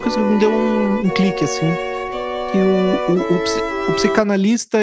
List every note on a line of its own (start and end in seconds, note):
0.00 1.04 B3
0.00 1.04 D4
0.00 1.05 F#4
0.00 1.04 B4
1.04 2.12 A#3
1.04 3.14 F#4
1.04 2.09 C#5
1.04 2.63 C#5
2.12 3.12 B3
2.12 3.16 D5
2.63 3.16 B4
3.12 4.17 C#4
3.12 4.20 E4
3.12 3.69 A4
3.12 4.20 E5
3.69 4.20 G4